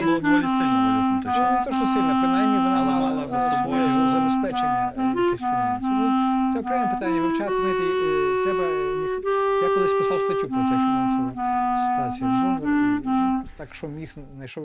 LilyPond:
\new Staff \with { instrumentName = "clarinet" } { \time 4/4 \tempo 4 = 143 e'8 d'8 c'2 b4 | c'2.~ c'8. b16~ | b8. c'2 b4 c'16~ | c'16 f'8 b4 c'2 b16~ |
b8. e'4 fis'2~ fis'16~ | fis'2 g'2~ | g'4 c'2 b4~ | b4 c'4 d'4 c'4 | }